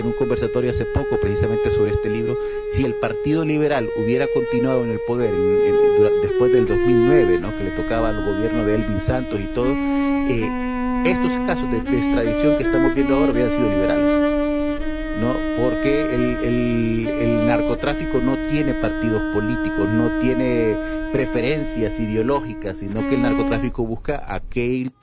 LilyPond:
\new Staff \with { instrumentName = "viola" } { \time 4/4 \tempo 4 = 81 gis'1~ | gis'4 ais'2 gis'4~ | gis'8 fis'8 f'4 dis'2~ | dis'4 cis'4 b2 |
cis'8 d'8 e'8 cis'8 d'2 | dis'2. d'4 | dis'1~ | dis'2. cis'4 | }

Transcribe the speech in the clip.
en un conversatorio hace poco precisamente sobre este libro, si el Partido Liberal hubiera continuado en el poder en, después del 2009, ¿no? Que le tocaba al gobierno de Elvin Santos y todo, eh, estos casos de extradición que estamos viendo ahora hubieran sido liberales. ¿No? Porque el, el, el, narcotráfico no tiene partidos políticos, no tiene preferencias ideológicas, sino que el narcotráfico busca aquel,